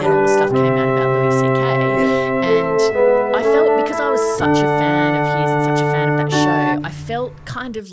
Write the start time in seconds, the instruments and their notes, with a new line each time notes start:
0.00 tuba G3, trombone D4, horn G4, trumpet B4
0.49 tuba C3, trombone C4, trumpet E5
1.97 tuba C4
2.45 tuba A3, horn A4
2.92 tuba G#3, trombone B3, horn B4
3.40 tuba A3, trombone C#4, horn A4
3.65 trombone D4
3.90 trombone E4
4.38 tuba D3, trombone D4, trumpet F#5
6.30 tuba D4, trombone F#4, trumpet A5